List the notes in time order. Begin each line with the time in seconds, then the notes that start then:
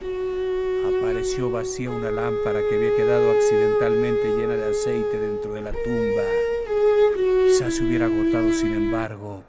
0.01 F#4
1.86 G#4
5.74 A#4
6.66 G#4
7.15 F#4
7.63 E4